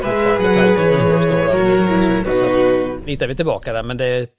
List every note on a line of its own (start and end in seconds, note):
0.00 0.38 G#3
0.00 1.49 G#4
0.00 1.48 B4
0.00 0.39 E5
0.38 0.75 F#3
0.38 0.76 F#5
0.76 1.50 E3
0.76 2.24 C#5
1.49 2.24 F#3
1.49 1.86 F#4
1.49 2.24 A#4
1.87 2.25 E4
2.24 2.99 B2
2.24 3.00 D#4
2.24 2.98 F#4
2.24 2.98 B4